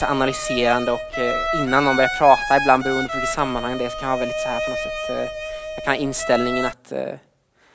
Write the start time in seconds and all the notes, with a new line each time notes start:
0.00 D#5
1.12 E5
1.66 F#5
2.22 G#5
2.80 F#5
3.08 E5
3.37 D#5
6.17 E5